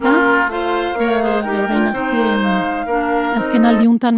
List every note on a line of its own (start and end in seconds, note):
0.00 0.47 A#3
0.00 0.47 C#4
0.00 0.50 F4
0.00 0.49 A#4
0.47 0.93 A3
0.47 0.96 F4
0.47 0.98 C5
0.47 1.40 F5
0.93 1.41 A#3
0.93 1.20 A#4
0.93 1.22 C#5
1.21 1.45 G#4
1.21 1.43 C5
1.40 1.68 D#4
1.40 1.69 G4
1.40 1.91 A#4
1.40 2.36 G5
1.68 1.92 D4
1.68 1.92 F4
1.92 2.16 C4
1.92 2.88 D#4
1.92 2.86 C5
2.16 2.40 A#3
2.41 2.86 G#3
2.41 3.38 F5
2.86 3.34 A#3
2.86 3.34 D4
2.86 3.58 A#4
3.34 3.83 C4
3.34 3.82 D#4
3.34 3.83 D#5
3.61 3.83 A4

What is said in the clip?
da, uh, be orain arte, azken aldiuntan